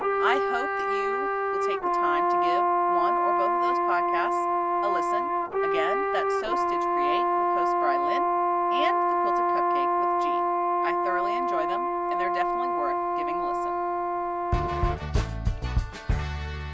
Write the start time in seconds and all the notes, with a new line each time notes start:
0.00 G4
1.81 F4
5.52 G4
6.46 F4